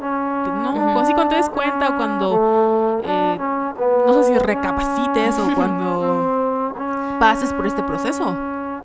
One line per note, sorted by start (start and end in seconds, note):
0.00 0.75 C#4
0.76 1.51 D4
1.54 2.28 C#4
2.28 3.03 A3
3.03 3.37 D4
3.37 3.75 C#4
3.77 4.50 B3
4.50 5.99 C#4
5.99 6.74 C4
6.77 8.83 C#4